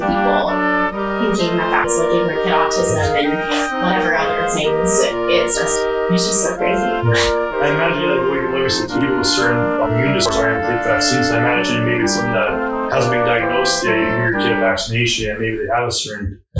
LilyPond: <<
  \new Staff \with { instrumentName = "flute" } { \time 4/4 \tempo 4 = 130 g'4 d''4 dis''2 | d''4 dis''4. f''8 g''4~ | g''4 f''4 dis''4 d''4 | dis''2~ dis''16 f''4 d''8.~ |
d''16 c''2. ais'8.~ | ais'16 d''4 e''4. f''4~ f''16~ | f''4 d''4 ais'4 c''4 | d''4 c''2 ais'4 | }
  \new Staff \with { instrumentName = "oboe" } { \time 4/4 d'4 a'4 ais'4 c''4 | ais'2. dis''4~ | dis''4 c''4 ais'2~ | ais'2~ ais'16 c''4 ais'8.~ |
ais'2~ ais'16 a'4 f'8.~ | f'4~ f'16 ais'4 a'4.~ a'16~ | a'2 g'4 f'8 dis'8 | d'4 g'4 a'4 g'4 | }
  \new Staff \with { instrumentName = "clarinet" } { \time 4/4 ais4 d'4 g'4 f'4~ | f'4 g'4. gis'8 ais'4 | dis'4 gis'4 g'4 f'4 | g'2~ g'16 f'4.~ f'16~ |
f'16 g'4 f'4. dis'8 d'8.~ | d'2~ d'16 cis'8. d'4~ | d'2. c'4 | ais2 a4 d'4 | }
  \new Staff \with { instrumentName = "bassoon" } { \time 4/4 g4 fis4 g4 a4 | ais4 dis2 dis'8 d'8 | c'8 ais8 gis4 ais4 ais,4 | dis2~ dis16 a4 ais8.~ |
ais16 dis4 f4 f,4 ais,8.~ | ais,16 ais4 a8 g8 a8. d4~ | d4 fis4 g4 a4 | ais4 e4 fis4 g4 | }
>>